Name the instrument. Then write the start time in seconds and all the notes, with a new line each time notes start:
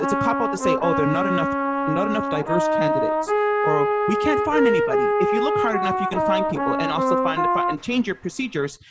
trombone
0.00 C#4
0.59 C4
0.82 C#4
2.45 D#4
3.27 G#4
4.51 A#4
4.90 G#4
5.71 F#4
6.14 D#4
6.56 C#4
6.94 C4
7.35 F4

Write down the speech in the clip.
it's a cop out to say oh there are not enough not enough diverse candidates or we can't find anybody. If you look hard enough you can find people and also find and change your procedures